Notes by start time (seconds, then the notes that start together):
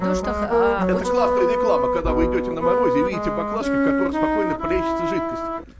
0.00 F#3
0.22 G#3
0.49 A#3
0.78 F#3
1.02 B3
2.03 B2
2.59 B3
3.11 G#3
3.59 C#4
4.12 D#4
4.59 E4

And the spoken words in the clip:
виду, что а, Это очень- классная реклама, когда вы идете на морозе и видите баклажки, в которых спокойно плещется жидкость.